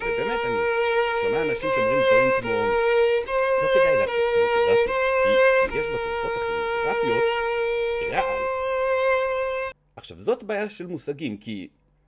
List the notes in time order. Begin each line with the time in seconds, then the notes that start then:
0.00 A#4
1.61 C5
2.42 A#4
3.27 C5
4.07 A#4
4.86 C5
5.70 A#4
8.14 C5